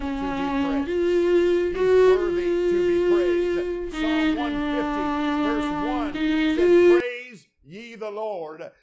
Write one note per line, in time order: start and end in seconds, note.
0.00 0.86 C#4
0.86 1.74 F4
1.75 2.17 F#4
2.17 3.92 F4
3.92 4.36 D#4
4.37 6.12 D4
6.14 6.57 D#4
6.57 7.00 F4